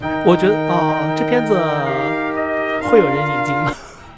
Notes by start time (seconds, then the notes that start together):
0.00 D#3 D#4 A#4 G5
1.85 D#4 G4 F5
2.35 D#5
2.81 D4 F4 F5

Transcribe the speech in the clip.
我觉得哦，这片子会有人引进吗？